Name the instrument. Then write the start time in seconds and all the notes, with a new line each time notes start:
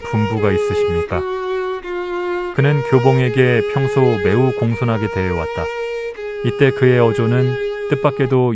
violin
0.00 A#4
0.36 G#4
1.10 F#4
1.83 F4
2.56 A#4
3.23 G#4
4.69 A#4
6.15 G#4